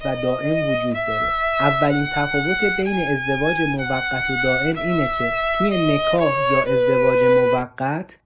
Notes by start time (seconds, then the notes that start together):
0.00 D#5
0.94 E5
1.89 F#5
2.85 G#5
3.77 F#5
4.75 E5
5.70 D#5
6.19 C#5
6.65 B4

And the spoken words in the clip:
و دائم وجود داره. اولین تفاوت بین ازدواج موقت و دائم اینه که توی نکاح یا ازدواج موقت